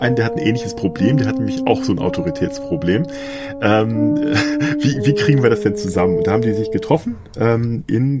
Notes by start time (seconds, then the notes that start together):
0.00 A#3
0.98 C4
1.99 C#4
3.93 D4
4.94 G#3
5.93 A3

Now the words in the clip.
einen, der hat ein ähnliches Problem, der hat nämlich auch so ein Autoritätsproblem. Ähm, wie, wie kriegen wir das denn zusammen? Und da haben die sich getroffen ähm, in,